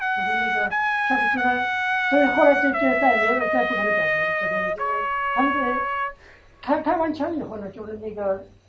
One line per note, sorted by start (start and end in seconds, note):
0.00 0.68 F#5
0.70 1.37 G#5
1.37 2.73 F#5
2.73 3.39 E5
3.39 4.76 D#5
4.78 6.14 C#5